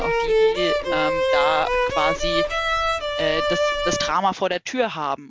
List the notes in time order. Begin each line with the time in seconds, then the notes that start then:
0.00 A#4
0.27 A4
0.55 D5
0.84 C5
1.64 B4
1.89 C#5
2.19 D5
2.50 E5
3.00 D5